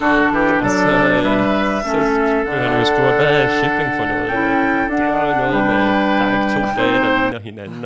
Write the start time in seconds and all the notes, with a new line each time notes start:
0.00 D3 D4 F#4 A4
0.31 E3 G4
0.62 F#3 A4 D5
1.23 G3 B4 E5
1.83 A3 C#4 A4
2.45 D3 D4 F#5
4.27 C#4 E4 G5
4.87 D4 F#5
5.50 G3 B4 G5
6.73 C4 D#4 C5